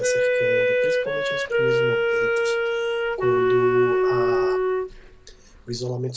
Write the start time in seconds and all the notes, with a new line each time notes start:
0.00 B4
1.05 C#5
1.49 A#4
3.18 F#4